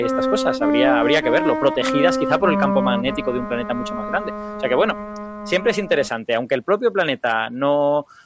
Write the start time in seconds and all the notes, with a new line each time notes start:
0.00 C4
0.59 D4
1.21 D#4
1.79 C4
2.41 G3
3.06 G#3